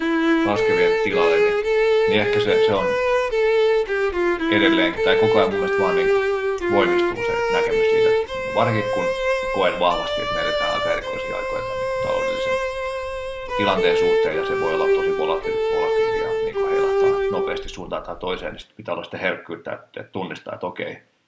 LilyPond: \new Staff \with { instrumentName = "violin" } { \time 4/4 \tempo 4 = 109 e'4 a'4 gis'4 a'4 | gis'8 a'8 b'4 a'4 g'8 f'8 | e'4 a'4 g'2 | f'4 ais'4 a'4 c''4~ |
c''2 d''2 | c''1~ | c''8 b'8 a'4 g'2 | a'2 g'2 | }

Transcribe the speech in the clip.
laskevien tilalle, niin, niin ehkä se, se on edelleenkin, tai koko ajan mun mielestä vaan niin kuin voimistuu se näkemys siitä, että varsinkin kun koen vahvasti, että me eletään aika erikoisia aikoja tämän niin kuin taloudellisen tilanteen suhteen, ja se voi olla tosi volati- volatiili niin kuin heilahtaa nopeasti suuntaan tai toiseen, niin sitten pitää olla sitä herkkyyttä, että, tunnistaa, että okei,